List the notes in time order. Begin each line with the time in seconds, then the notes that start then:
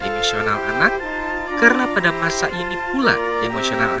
0.00 F4 A4 C5 F5
0.51 E4 G4 G5
0.99 D#4 F4 A5
1.46 D4 D5 A#5
1.97 E4 G4 C5
2.48 F4 A5
3.01 A#3 D5 A#5
3.49 C4 G4 E5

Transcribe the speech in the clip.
emosional anak, karena pada masa ini pula emosional